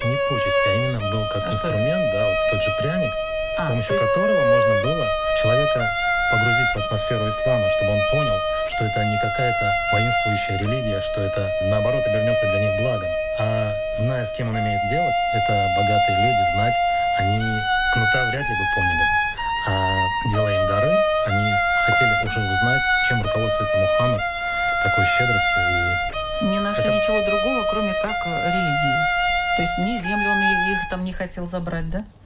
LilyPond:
\new Staff \with { instrumentName = "violin" } { \time 4/4 \tempo 4 = 62 cis''4 dis''2. | cis''4 dis''4 f''4 dis''4~ | dis''4 f''2 dis''4~ | dis''2. f''4~ |
f''2 fis''4 gis''4 | ais''4 dis''4 f''4 fis''4 | dis''4 f''2 dis''4~ | dis''4 f''2 gis''4 | }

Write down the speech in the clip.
Не почести, а именно был как а инструмент, да, вот тот же пряник, с а, помощью есть... которого можно было человека погрузить в атмосферу ислама, чтобы он понял, что это не какая-то воинствующая религия, что это наоборот обернется для них благом. А зная, с кем он имеет дело, это богатые люди, знать, они кнута вряд ли бы поняли бы. А делая им дары, они хотели уже узнать, чем руководствуется Мухаммад, такой щедростью. И не нашли это... ничего другого, кроме как религии. То есть ни землю он их там не хотел забрать, да?